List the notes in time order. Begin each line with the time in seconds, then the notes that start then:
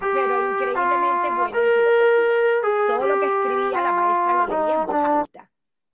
0.01 G4
0.75 F4
1.53 A#4
2.62 G#4
3.00 G4
3.74 F4
4.50 D#4
4.91 D4